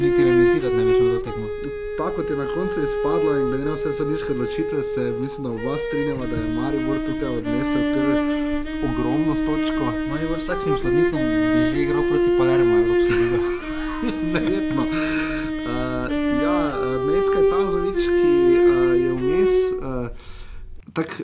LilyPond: \new Staff \with { instrumentName = "viola" } { \time 4/4 \tempo 4 = 97 f'4 fis'4 gis'2~ | gis'1~ | gis'4 ais'4 dis'2 | d'2 dis'2~ |
dis'4 g'8 f'8 dis'4 f'4~ | f'2 dis'2~ | dis'2 d'4 g'4~ | g'4 f'2 fis'4 | }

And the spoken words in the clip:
niti remizirati ne bi smel to tekmo. Tako kot je na koncu izpadlo in glede na vse sodniške odločitve, se mislim, da oba strinjava, da je Maribor tukaj odnesel kar ogromno točko. Mali vrst s takšnim sodnikom bi že igral proti Palermo, Evropski liga. Verjetno. Uh, ja, Necka je Tazovič, ki uh, je vmes. Uh, Tako